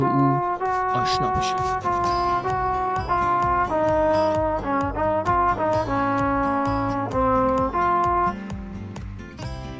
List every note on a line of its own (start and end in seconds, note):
0.00 0.60 F4
0.60 1.83 F#4
1.83 2.43 F4
2.43 3.05 F#4
3.08 3.69 F4
3.69 4.62 D#4
4.63 4.94 C#4
4.95 5.25 D#4
5.25 5.56 F4
5.56 5.86 D#4
5.86 7.10 C#4
7.11 7.73 C4
7.73 8.34 F4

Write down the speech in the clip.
او آشنا بشن.